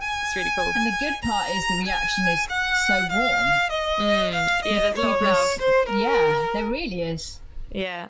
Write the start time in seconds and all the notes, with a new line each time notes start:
0.00 G#5
1.21 A#5
1.85 G#5
2.49 F#5
3.09 F5
3.69 D#5
4.32 F5
4.62 D#5
4.95 C#5
5.59 C5
5.85 A#4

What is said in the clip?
It's really cool. And the good part is the reaction is so warm. Yeah, there's a lot of People are love. s- Yeah, there really is. Yeah.